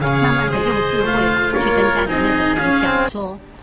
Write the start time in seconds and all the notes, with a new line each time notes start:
0.00 C#3 G#4 C#5 F5
0.50 G#3 C5 D#5
1.02 A3 F4 F5
1.53 A#3 A#4 C#5
2.05 C4 D#4 G#4 D#5
2.56 C#4 F5
2.85 C4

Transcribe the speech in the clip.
慢慢的用智慧啦，去跟家里面的人讲说，